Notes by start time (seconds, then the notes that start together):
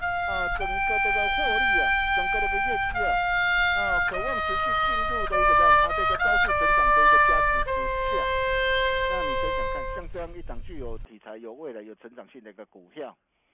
0.00 F5
0.59 G5
2.94 F5
4.12 D#5
5.31 D5
5.88 D#5
6.18 F5
6.48 D5
7.66 C5